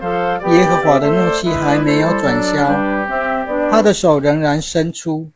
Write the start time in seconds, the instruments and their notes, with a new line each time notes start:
0.00 bassoon F3, clarinet A4, oboe C5, flute F5
0.39 bassoon B3, clarinet G4, oboe D5, flute G5
0.82 bassoon C4, flute E5
1.01 bassoon A3, clarinet A4, oboe C5
1.20 flute D5
1.42 bassoon G#3, clarinet E4, oboe B4, flute E5
1.63 flute D5
1.85 bassoon A3, oboe A4, flute C5
2.04 bassoon G3
2.23 bassoon F#3, clarinet D4, flute D5
2.66 bassoon G3, oboe G4, flute B4
3.05 clarinet C4, bassoon C4, flute E5
3.46 bassoon B3, clarinet D4, flute D5